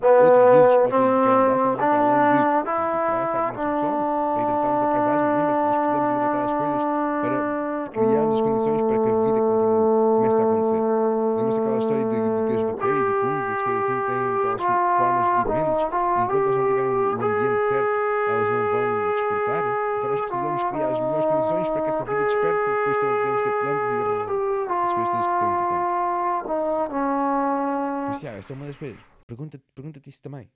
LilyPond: \new Staff \with { instrumentName = "trombone" } { \time 4/4 \tempo 4 = 68 b4 c'4 d'4 e'4 | d'1~ | d'4 a2.~ | a2~ a8 g'4.~ |
g'8 f'4 dis'8 f'8 g'4 gis'8~ | gis'2. f'8 dis'8~ | dis'4 gis'2~ gis'8 g'8 | f'2 dis'8 cis'4. | }